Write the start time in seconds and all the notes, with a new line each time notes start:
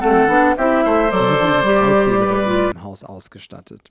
0.00 A3 C4 A4 F#5
0.27 B3 D4
0.57 C4 E4 G4 E5
0.84 A3 C5
1.09 F#3 A4 D5
1.38 D3
1.62 G3 G4
2.19 B4
2.45 F4